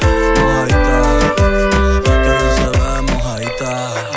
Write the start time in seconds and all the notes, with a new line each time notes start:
0.00 A3 E4 A4 C5
0.66 B3 D4 G4 D5
1.02 A4
1.34 G3 G4 B4
2.01 C4 C5 E5